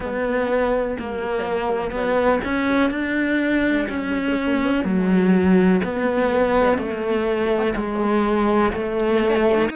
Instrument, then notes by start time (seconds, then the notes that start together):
cello
0.00 B3
0.99 A#3
1.91 B3
2.44 C#4
2.90 D4
3.88 C#4
4.84 F#3
5.83 B3
6.77 A3
7.75 G#3
8.73 A3